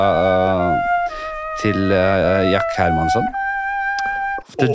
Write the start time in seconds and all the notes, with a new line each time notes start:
0.00 F#5
0.56 F5
1.09 D#5
2.20 E5
2.74 F#5
3.32 G5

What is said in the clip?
uh, til uh, Jack Hermansson? The oh.